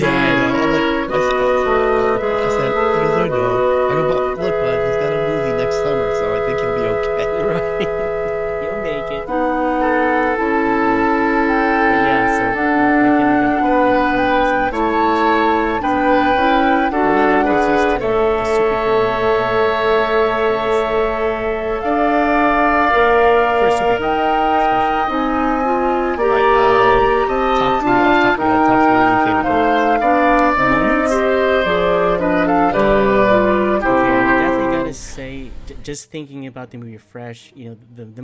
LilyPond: <<
  \new Staff \with { instrumentName = "flute" } { \time 4/4 \tempo 4 = 55 cis''4 dis''4 e''4 dis''4 | e''1~ | e''8 fis''4 a''4 g''4 fis''8~ | fis''4 g''8 a''4 g''4 fis''8~ |
fis''8 e''2.~ e''8 | f''2 g''4 gis''4 | ais''4 a''4 g''4 f''4 | dis''4 d''8 dis''16 f''16 d''4 c''4 | }
  \new Staff \with { instrumentName = "oboe" } { \time 4/4 gis'8 ais'8 b'2.~ | b'1~ | b'4 a'2.~ | a'8 b'4 cis''4 b'4 a'8 |
b'8 cis''2.~ cis''8 | d''2 dis''2 | d''4 dis''8 f''8 ais'4 c''8 d''8~ | d''8 c''4 b'16 a'16 b'4 g'4 | }
  \new Staff \with { instrumentName = "clarinet" } { \time 4/4 e'4 fis'4 gis'4 fis'4 | gis'1~ | gis'8 dis'4 e'2 d'8~ | d'4. e'4 d'8 e'8 fis'8 |
gis'8 a'2.~ a'8~ | a'4 ais'2 dis'8 f'8 | g'4. f'8 dis'4. d'8 | dis'8 g'8 gis'8 d'8 g'8 f'8 e'4 | }
  \new Staff \with { instrumentName = "bassoon" } { \time 4/4 cis'4 b8 a8 gis8 a8 b4 | e1~ | e8 b4 cis'2 d'8~ | d'8 b4 a4 b8 cis'8 d'8~ |
d'8 a2.~ a8 | d'4 ais4 dis'4 c'4 | ais4 c'8 d'8 dis'4 a8 b8 | c'4 f4 g4 c4 | }
>>